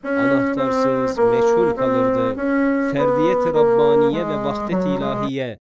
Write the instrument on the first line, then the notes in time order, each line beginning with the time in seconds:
bassoon
0.03 C#4
0.56 C4
1.16 A#3
1.76 C4
2.35 C#4
2.96 B3
3.53 A#3
4.11 G#3
4.70 F#3
4.99 G#3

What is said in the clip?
anahtarsız, meçhul kalırdı. Ferdiyet-i Rabbaniye ve vahdet ilahiye,